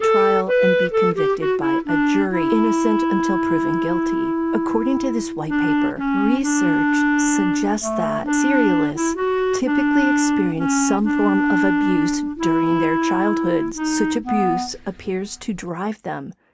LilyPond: \new Staff \with { instrumentName = "clarinet" } { \time 4/4 \tempo 4 = 131 a'4 b'4 a'8 g'8 fis'8 e'8 | d'4 e'2.~ | e'1 | d'4 cis'4 d'2~ |
d'4 a4 d'4. e'8 | fis'4 d'2 cis'4 | d'2. e'4~ | e'2 dis'4 b4 | }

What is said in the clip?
trial and be convicted by a jury. Innocent until proven guilty. According to this white paper, research suggests that serialists typically experience some form of abuse during their childhoods. Such abuse appears to drive them